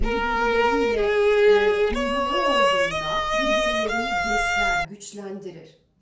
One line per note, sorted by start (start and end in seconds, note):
0.03 0.96 A#4
0.96 1.93 G#4
1.94 2.90 C#5
2.90 3.87 D#5
3.88 4.85 F5